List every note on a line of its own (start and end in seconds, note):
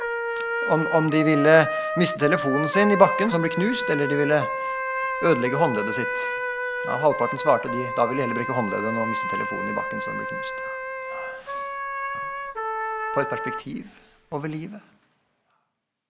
0.00 1.09 A#4
1.10 2.19 D#5
2.20 2.73 D5
2.73 3.27 C5
3.30 4.39 B4
4.39 5.43 C5
5.43 7.07 B4
7.10 7.36 C5
7.36 7.63 B4
7.67 11.46 C5
11.46 12.55 C#5
12.55 13.64 A4